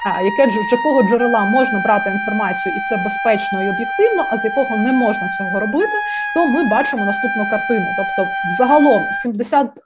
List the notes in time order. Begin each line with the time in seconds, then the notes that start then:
0.00 A#5
1.18 G5
5.78 G#5
6.96 G5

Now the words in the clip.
яке з якого джерела можна брати інформацію, і це безпечно і об'єктивно, а з якого не можна цього робити, то ми бачимо наступну картину. Тобто, взагалом 70